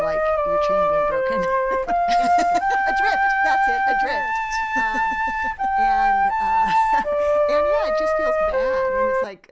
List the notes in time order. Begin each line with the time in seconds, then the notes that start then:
0.00 D#5
0.37 D5
1.11 C5
1.86 F5
2.60 G5
4.06 A5
5.58 G5
6.29 A5
7.03 D5
7.77 D#5
8.52 C5